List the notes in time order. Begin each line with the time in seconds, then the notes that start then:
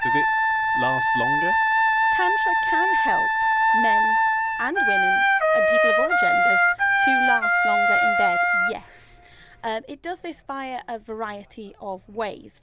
0.00 A5
4.75 G5
5.40 D#5
6.09 F5
6.78 G5
7.41 F5